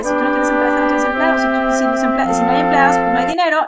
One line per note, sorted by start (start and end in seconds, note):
0.00 1.11 B3
0.00 1.10 D4
0.00 2.26 G4
0.00 1.14 D5
1.10 3.32 C4
1.10 2.22 C4
1.10 2.24 E5
2.24 3.34 F3
2.24 3.34 A4
2.24 3.34 F5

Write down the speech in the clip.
Y si tú no tienes empresa, no tienes empleados. Si, tú, si, los si no hay empleados, pues no hay dinero.